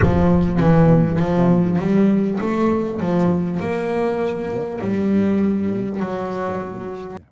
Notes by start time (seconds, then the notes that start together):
0.02 F3
0.59 E3
1.19 F3
1.78 G3
2.41 A3
3.00 F3
3.60 A#3
4.81 G3
6.00 F#3